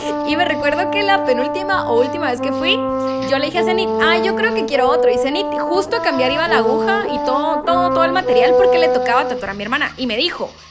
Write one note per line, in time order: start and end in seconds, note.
0.00 2.35 D4
2.35 3.52 C4
3.52 4.70 A3
4.70 5.28 B3
5.28 5.87 D4
5.87 6.44 E4
6.44 7.03 A3
7.05 7.64 D4
7.65 8.21 C4
8.21 9.39 B3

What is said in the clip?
Y me recuerdo que la penúltima o última vez que fui, yo le dije a Zenith, ay, yo creo que quiero otro. Y Zenith justo cambiar iba la aguja y todo, todo, todo el material porque le tocaba tatuar a mi hermana. Y me dijo,